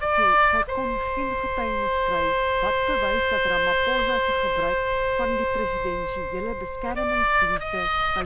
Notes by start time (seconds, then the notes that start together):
0.00 D5
0.67 C5
6.95 D5
7.59 D#5